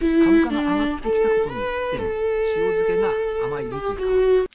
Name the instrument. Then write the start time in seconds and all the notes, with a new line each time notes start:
viola
0.01 E4
0.49 D4
1.04 A4
1.49 B4
1.98 A4
3.71 G4
3.98 F#4